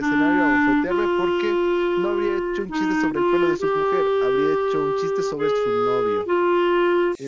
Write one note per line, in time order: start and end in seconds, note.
0.00 0.87 D4
0.87 2.66 F4
2.69 3.13 D#4
3.13 3.57 F4
3.58 5.36 G4
5.36 6.26 G#4
6.26 7.15 F4